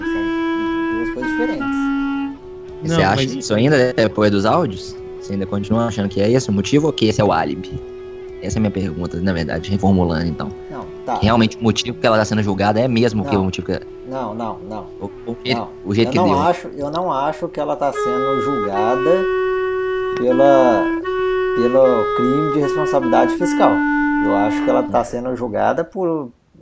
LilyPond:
\new Staff \with { instrumentName = "clarinet" } { \time 4/4 \tempo 4 = 77 e'4. dis'8 cis'4 fis'4~ | fis'1~ | fis'1~ | fis'1~ |
fis'1~ | fis'2. gis'4 | fis'2 e'4 fis'4 | gis'4 fis'8 e'8 d'2 | }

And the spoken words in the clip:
são duas coisas diferentes. Não, Você acha mas... isso ainda depois dos áudios? Você ainda continua achando que é esse o motivo ou que esse é o álibi? Essa é a minha pergunta, na verdade, reformulando então. Não, tá. Realmente o motivo que ela está sendo julgada é mesmo não, que o motivo que. Não, não, não. O, o, não. o jeito eu que não deu. Acho, eu não acho que ela está sendo julgada pela, pelo crime de responsabilidade fiscal. Eu acho que ela está sendo julgada por